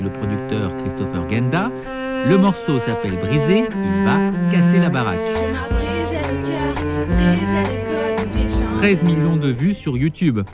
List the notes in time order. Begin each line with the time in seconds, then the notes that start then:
0.00 C3
1.85 C4
2.47 A#3
3.10 A3
3.72 G3
4.32 F3
4.94 A3
5.56 A#3
6.15 C#3
6.77 D3
7.07 F3
7.38 G3
7.66 A3
8.29 A2
8.92 D3